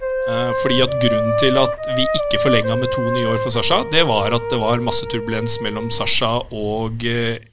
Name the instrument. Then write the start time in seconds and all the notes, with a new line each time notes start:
flute
0.00 C5
0.87 D5
1.76 D#5
2.18 D5
2.63 C5
3.52 A#4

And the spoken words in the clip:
Eh, fordi at Grunnen til at vi ikke forlenga med to nye år for Sasha, det var at det var masse turbulens mellom Sasha og eh,